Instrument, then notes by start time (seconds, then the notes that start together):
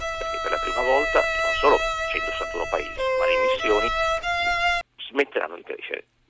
violin
0.00 E5
2.97 C5
3.59 E5
4.22 F5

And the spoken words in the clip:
perché per la prima volta non solo 161 paesi, ma le emissioni smetteranno di crescere